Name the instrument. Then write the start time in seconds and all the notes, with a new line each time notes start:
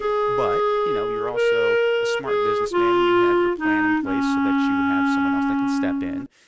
clarinet
0.00 G#4
1.33 A#4
2.24 G#4
2.70 F4
3.57 D#4
4.02 C#4